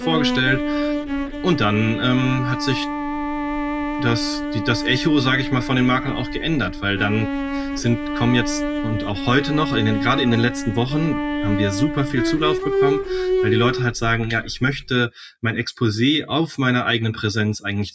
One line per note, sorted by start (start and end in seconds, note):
0.00 0.43 B3
0.44 1.07 D4
1.07 1.29 C#4
1.31 6.95 D4
6.95 7.82 C#4
7.82 9.13 D4
9.13 10.87 C#4
10.89 12.16 D4
12.16 12.37 E4
12.38 12.59 F#4
12.59 13.03 G4
13.05 13.92 F#4